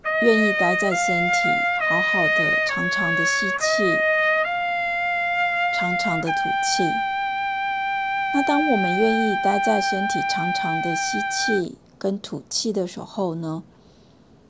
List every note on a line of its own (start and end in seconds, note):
0.04 0.90 D#5
0.90 1.80 F5
1.80 2.68 D#5
2.68 3.58 C#5
3.60 4.44 D#5
4.44 6.23 F5
6.26 11.63 G5